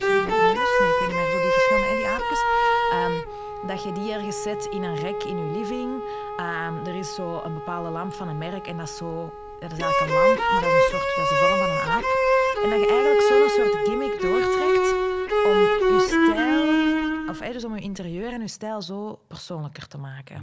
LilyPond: \new Staff \with { instrumentName = "violin" } { \time 4/4 \tempo 4 = 110 g'8 a'8 b'4 c''2 | ais'2 gis'2~ | gis'1~ | gis'1~ |
gis'2 cis''8 c''8 ais'8 c''8 | cis''4.~ cis''16 ais'16 c''4 gis'4~ | gis'2 fis'2 | gis'4 fis'8 e'8 dis'2 | }